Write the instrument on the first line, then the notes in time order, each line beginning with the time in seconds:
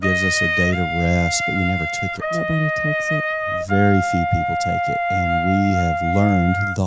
trumpet
0.02 D#5
0.72 F5
2.20 D#5
3.69 F5